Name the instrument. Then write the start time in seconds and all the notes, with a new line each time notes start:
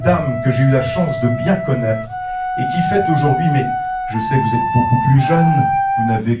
flute
0.00 E5
2.06 F#5
4.11 A5
5.17 G5